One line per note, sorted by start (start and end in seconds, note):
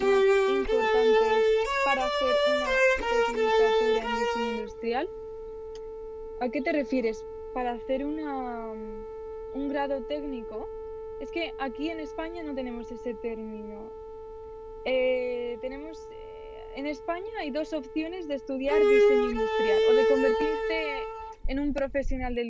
0.00 0.65 G4
0.67 1.65 A4
1.65 1.98 C#5
2.00 2.65 D5
2.65 2.98 C5
3.01 3.34 A#4
3.35 4.02 A4
4.02 4.66 A#4
4.66 18.66 A4
18.68 19.33 G#4
19.33 21.33 A4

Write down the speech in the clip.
más importantes para hacer una tecnicatura en diseño industrial. ¿A qué te refieres? Para hacer una, un grado técnico. Es que aquí en España no tenemos ese término. Eh, tenemos, eh, en España hay dos opciones de estudiar diseño industrial o de convertirte en un profesional del